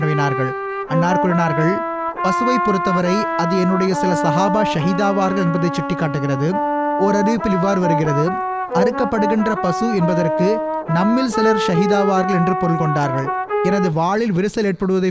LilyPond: \new Staff \with { instrumentName = "trombone" } { \time 4/4 \tempo 4 = 138 g'2 c'8 d'8 e'4~ | e'4 f'2 e'4~ | e'4 d'2 cis'4~ | cis'2. d'4~ |
d'4 e'4 d'8 e'8 fis'4 | b8 cis'8 d'8 e'8 fis'4 dis'4~ | dis'4 e'4 a'4 gis'4 | fis'2 e'8 fis'8 gis'4 | }